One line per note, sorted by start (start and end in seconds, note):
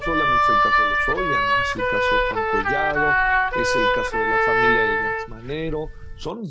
0.00 1.16 D5
1.16 1.75 C#5
1.78 2.35 B4
2.35 2.64 A4
2.64 2.93 G4
2.94 3.51 F#4
3.51 4.10 B4
4.12 5.29 A4